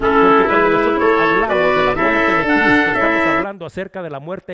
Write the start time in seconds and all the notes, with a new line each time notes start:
0.00 A3 C#4 E4 A4
0.48 G#3 E4 B4
0.98 A3 A4 C#5
1.45 B3 F#4 B4 D5
1.94 C#4 E4 A4 E5
2.42 D4 F#5
2.94 C#4 E4 E5